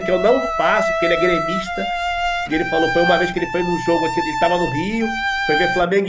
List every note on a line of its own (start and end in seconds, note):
0.00 1.65 E5
1.65 2.48 F5
2.50 3.33 G5
3.36 4.99 A5
4.99 5.83 G5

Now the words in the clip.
que eu não faço, porque ele é gremista, e ele falou, foi uma vez que ele foi num jogo aqui, ele estava no Rio, foi ver Flamengo